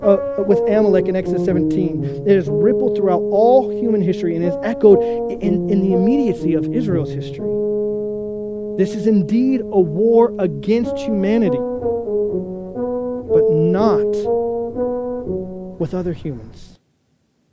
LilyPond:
\new Staff \with { instrumentName = "tuba" } { \time 4/4 \tempo 4 = 122 cis'4 ais8 gis8 fis8 f8 dis4 | cis4 gis2.~ | gis4 cis'4 ais4 f4 | ais4 dis4 cis4 gis4~ |
gis1~ | gis2 cis'4~ cis'16 b8. | ais8 gis8 fis4 b4 a4 | gis4 ais4 b4 fis4 | }